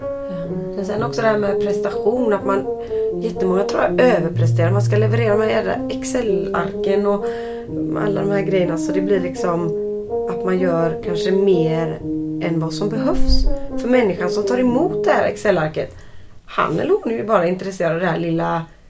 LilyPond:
\new Staff \with { instrumentName = "tuba" } { \time 4/4 \tempo 4 = 125 cis'4 fis4 cis4 gis4 | ais8 cis'8 c'8 ais8 a8 f8 ais4 | f4 ais,2 ais4 | c'4 g4 gis4 ais4 |
dis2 dis'8 d'8 c'8 ais8 | gis4 ais4 c'8 ais8 gis4 | ais4 dis2 c'4 | cis'8 c'8 ais8 gis8 g8 dis8 gis4 | }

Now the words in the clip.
Um, Men sen också det här med prestation. Att man, jättemånga tror jag överpresterar. Man ska leverera med jävla Excel-arken och alla de här grejerna. Så det blir liksom att man gör kanske mer än vad som behövs. För människan som tar emot det här Excel-arket. Han eller hon är ju bara intresserad av det här lilla